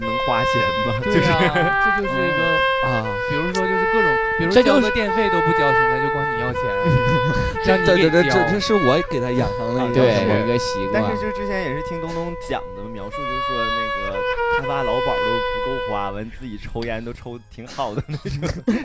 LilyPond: \new Staff \with { instrumentName = "oboe" } { \time 4/4 \tempo 4 = 119 c''2 b'4 g'4 | c''2 b'4 a'4~ | a'4 b'4 a'2~ | a'4 b'2 a'4 |
gis'4 cis''4 b'2~ | b'1~ | b'2 cis''2 | b'8 ais'8 b'2. | }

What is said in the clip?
能花钱吗？就对是啊，这就是一个，啊。比如说就是各种，比如这就是交个电费都不交，现在就管你要钱，让你对对对，给交这这是我给他养成的一个对，什么一个习惯但是。就之前也是听东东讲的描述，就是说那个他爸劳保都不够花，完自己抽烟都抽挺好的那种。